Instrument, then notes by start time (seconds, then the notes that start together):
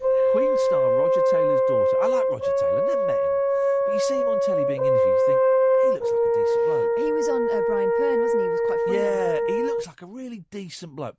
horn
0.00 C5
2.40 C#5
4.77 C5
6.00 A#4